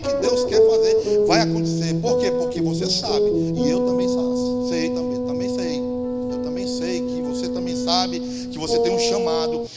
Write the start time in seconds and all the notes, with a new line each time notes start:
0.03 C#4
0.23 B3
0.51 A3
1.04 G#3
1.27 E3
2.05 B3
2.54 E3
2.78 F#3
3.07 G#3
3.31 E3
3.56 B3
8.67 A#3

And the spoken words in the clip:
que Deus quer fazer vai acontecer. Por quê? Porque você sabe, e eu também sei, também, também sei eu também sei que você também sabe que você tem um chamado,